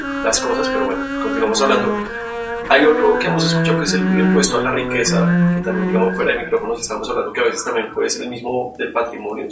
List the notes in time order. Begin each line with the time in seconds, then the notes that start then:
0.00 C#4
0.36 C4
0.91 C#4
1.47 G#3
2.06 A#3
2.67 B3
3.24 E3
3.86 F#3
4.45 B2
5.06 F3
5.62 F#3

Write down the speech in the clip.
las cosas, pero bueno, continuamos hablando. Hay otro que hemos escuchado que es el, impuesto a la riqueza, que también, digamos, fuera de micrófonos estamos hablando que a veces también puede ser el mismo del patrimonio,